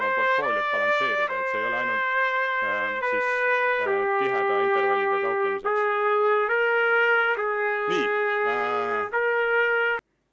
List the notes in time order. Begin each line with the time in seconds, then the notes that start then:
0.00 C5
0.41 D5
1.28 C5
3.01 B4
3.86 G4
5.64 G#4
6.49 A#4
7.37 G#4
9.12 A#4